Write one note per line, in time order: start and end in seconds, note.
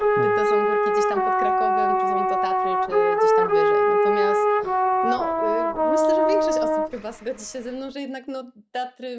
0.00 1.15 G#4
1.15 2.88 F#4
2.91 3.17 G#4
3.17 3.46 A4
3.48 4.63 G#4
4.64 5.19 F#4
5.19 5.75 E4
5.75 6.90 D#4